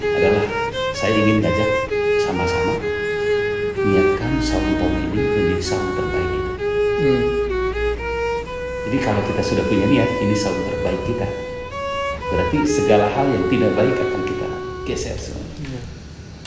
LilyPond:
\new Staff \with { instrumentName = "violin" } { \time 4/4 \tempo 4 = 128 gis'4 ais'8 c''8 cis''4 c''4 | gis'4 ais'4 gis'2 | g'4 dis'2 gis'4 | fis'2 gis'2 |
fis'8 gis'8 ais'4 b'2~ | b'1~ | b'4 cis''4 b'8. ais'16 gis'4 | fis'1 | }